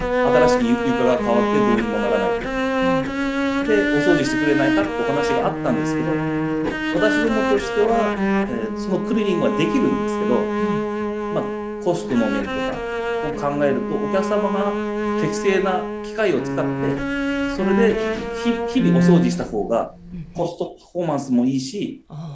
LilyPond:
\new Staff \with { instrumentName = "cello" } { \time 4/4 \tempo 4 = 99 b4 ais4 gis4 ais4 | c'4 cis'4 d'4 dis'4 | ais4 dis2 dis'8 d'8 | c'8 ais8 gis8 g8 gis2~ |
gis1 | cis'8 c'8 ais4 gis2~ | gis2. cis4 | cis'4 g8 a8 ais4 f4 | }